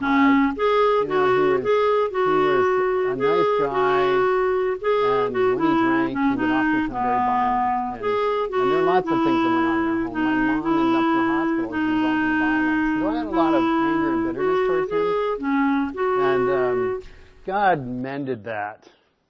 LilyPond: \new Staff \with { instrumentName = "clarinet" } { \time 4/4 \tempo 4 = 113 cis'4 gis'4 fis'4 gis'4 | fis'2 gis'4 fis'4~ | fis'4 gis'4 fis'8 e'4 cis'8 | dis'4 b2 gis'4 |
fis'4 e'2 dis'4 | e'2 dis'2~ | dis'4 e'2 fis'4 | gis'4 cis'4 fis'2 | }